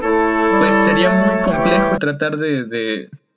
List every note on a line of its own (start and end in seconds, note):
0.00 0.50 A3
0.00 1.00 E4
0.00 1.48 A4
0.00 1.98 C#5
0.50 0.98 G3
0.98 1.47 F#3
0.98 1.98 A3
1.50 1.98 E3
1.50 1.98 G4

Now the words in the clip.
pues sería muy complejo tratar de, de,